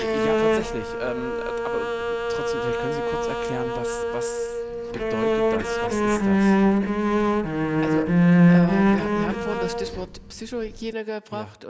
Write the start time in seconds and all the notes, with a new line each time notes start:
0.00 A3
0.61 A#3
4.98 A3
5.61 A#3
5.90 G#3
6.19 G3
6.86 G#3
7.44 D#3
8.07 F3
8.68 G3
8.99 G#3
9.31 A#3